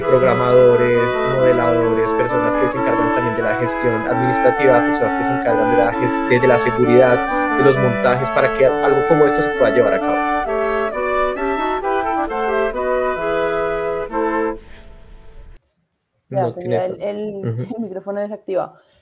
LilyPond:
<<
  \new Staff \with { instrumentName = "flute" } { \time 4/4 \tempo 4 = 132 e''2 dis''4 e''4 | cis''4 d''4 cis''4 b'4~ | b'4 g''4 fis''8 g''16 fis''4~ fis''16 | g''4 a''2 fis''4 |
g''8 fis''8 e''2 fis''4~ | fis''4 e''4 fis''4 e''4 | d''4 a''4 g''4 fis''8 e''8 | dis''4 e''2 c''4 | }
  \new Staff \with { instrumentName = "oboe" } { \time 4/4 b'1~ | b'8 a'4 gis'8 a'4. fis'8 | gis'4 a'2. | b'4 a'4 cis''4 d''4~ |
d''2 cis''4 a'4~ | a'2 d''4 cis''4 | d''4 e''4 b'8 a'16 d'16 c''4 | b'2. a'4 | }
  \new Staff \with { instrumentName = "clarinet" } { \time 4/4 gis'2 fis'4 e'4~ | e'4 d'4 e'2~ | e'2 d'4 cis'4 | d'4 e'4 a'2 |
d'4 b'4 a'2~ | a'2. g'4 | fis'4 g'8 fis'8 g'8 e'8 a'8 g'8 | fis'4 gis'2 e'4 | }
  \new Staff \with { instrumentName = "bassoon" } { \time 4/4 e8 fis8 gis8 a8 b8 a8 gis8 e8 | a4 b4 cis'8 d'8 e'4~ | e'4 cis'4 d'4 cis'4 | b4 cis'4 a4 d'8 cis'8 |
b8 a8 g4 a4 d4 | d'4 cis'4 d'4 a4 | b4 cis'8 dis'8 e'4 a4 | b4 e2 a4 | }
>>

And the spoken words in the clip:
programadores, modeladores, personas que se encargan también de la gestión administrativa, personas que se encargan de la, de la seguridad, de los montajes, para que algo como esto se pueda llevar a cabo. el, micrófono desactivado.